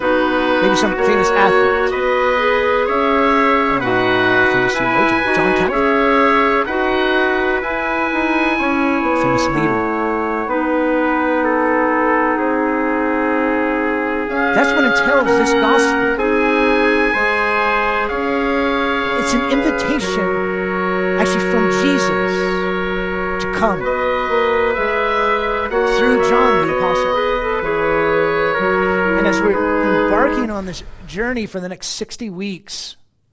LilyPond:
<<
  \new Staff \with { instrumentName = "oboe" } { \time 4/4 \tempo 4 = 63 b'4 cis''4 dis''4 e''4 | fis''4 gis''4 e''4 fis''4 | gis''2 fis''2~ | fis''2. f''4 |
fis''4 gis''2 f''4~ | f''4 cis''2.~ | cis''4 dis''4 e''4 fis''8 e''8 | dis''4 cis''2 b'4 | }
  \new Staff \with { instrumentName = "trumpet" } { \time 4/4 fis'2 b'4 cis''4 | b'2 cis''4 b'4~ | b'4 cis''2 b'4 | a'4 gis'2. |
ais'4 gis'4 c''4 cis''4~ | cis''8 b'8 ais'2.~ | ais'4 b'2 cis''4~ | cis''8 b'4. ais'4 gis'4 | }
  \new Staff \with { instrumentName = "clarinet" } { \time 4/4 dis'4 fis'4. gis'4. | fis'4 e'8 fis'8 gis'4 fis'4 | e'2. dis'4~ | dis'2. cis'4~ |
cis'4 dis'4 gis'2~ | gis'4 fis'2.~ | fis'2 gis'4 fis'4~ | fis'8 gis'16 a'16 gis'4 fis'8 e'8 dis'4 | }
  \new Staff \with { instrumentName = "bassoon" } { \time 4/4 b4 ais4 b4 cis'4 | dis'4 e'8 dis'8 cis'4 dis'4 | e'8 dis'8 cis'8 b8 a4 b4~ | b4 c'2 cis'4 |
ais4 c'4 gis4 cis'4 | cis4 fis2.~ | fis4 b8 ais8 gis4 ais4 | b4 e4 fis4 gis4 | }
>>